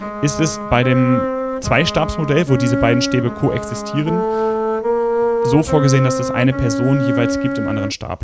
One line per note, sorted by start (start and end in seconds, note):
0.00 0.80 G#3
0.80 1.61 C4
1.63 2.44 G#3
2.45 3.24 C#4
3.24 4.04 G#3
4.04 4.82 A3
4.82 5.63 A#3
5.66 6.47 C4
6.49 7.91 C#4